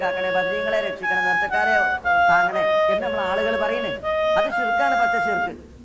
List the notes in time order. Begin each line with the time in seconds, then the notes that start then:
0.00 C#5
1.01 G#5
1.49 F#5
2.03 F5
2.51 D#5
3.00 C#5
4.02 D#5
4.50 F5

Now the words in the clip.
കാക്കണേ ബദ്രീങ്ങളെ രക്ഷിക്കണേ നേർച്ചക്കാരെ താങ്ങണേ എന്ന് നമ്മൾ ആളുകൾ പറയണേ അത് ഷിർക്കാണ് പച്ച ഷിർക്ക്